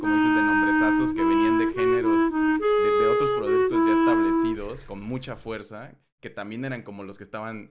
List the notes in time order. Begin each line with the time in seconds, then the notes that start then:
0.00 D#4
1.14 E4
1.74 F#4
2.01 E4
2.29 D#4
2.59 G#4
3.43 F#4
3.70 E4